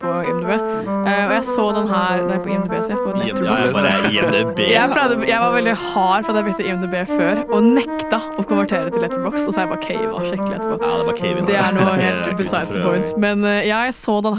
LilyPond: \new Staff \with { instrumentName = "bassoon" } { \time 4/4 \tempo 4 = 145 c'8 b8 a4 g4 c'8 b8 | a8 g8 f4 g8 a8 b8 g8 | c'4 g4 e4 f4 | c4 f4 f'4 e'4 |
f'4 d'4 ais4 dis'4~ | dis'8 d'8 c'8 ais8 c'8 d'8 dis'4 | a8 f8 g8 a8 ais4 f4 | g4 gis4 gis,4 dis4 | }